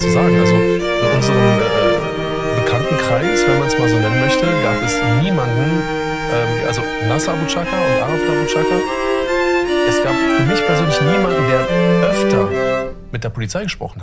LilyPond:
<<
  \new Staff \with { instrumentName = "violin" } { \time 4/4 \tempo 4 = 149 c''2 d''4 dis''4 | d''4 dis''2. | f''4 g''2 f''4~ | f''4 g''2.~ |
g''2. gis''4 | ais''2. a''4 | ais''4 a''8 g''8 f''4 g''8 f''8 | e''4 d''2 e''4 | }
  \new Staff \with { instrumentName = "violin" } { \time 4/4 a'2 ais'2~ | ais'2. c''4 | ais'2 c''2 | ais'1~ |
ais'2. c''4 | ais'2 c''2 | d''4 e''4 d''2 | c''2 b'4 c''4 | }
  \new Staff \with { instrumentName = "viola" } { \time 4/4 f'2. g'4 | gis'8 f'8 g'2. | f'4 dis'2. | d'4 dis'2.~ |
dis'1 | f'4 fis'4 g'4 f'4~ | f'4 e'4 a'4 g'4~ | g'4 a'4 g'2 | }
  \new Staff \with { instrumentName = "cello" } { \time 4/4 f2 ais8 gis8 g4 | ais4 dis2 c'4 | d'4 dis'4 c'4 gis4 | ais4 dis2.~ |
dis4 dis'4 cis'4 c'4 | d'4 dis'4 e'4 f'4 | d'4 cis'4 d'8 c'8 b4 | c'4 f4 g4 c4 | }
>>